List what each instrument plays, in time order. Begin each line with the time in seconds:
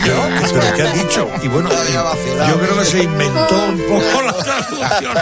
0.00 cello F3, viola C4, violin A4 F5
0.42 viola F4, violin C5
0.83 cello E3, violin B4 D5
1.04 cello D3
1.23 cello C3, viola G4, violin C5 E5
2.09 cello F3, viola A4, violin D5
2.93 cello G3, viola G4, violin B4
3.33 viola E4, violin E5
3.39 cello G#3
3.76 cello A3, violin A4 C5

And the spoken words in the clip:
pero, ¿qué- pero ¿qué ha dicho? Y bueno, y yo creo que se inventó un poco la traducción.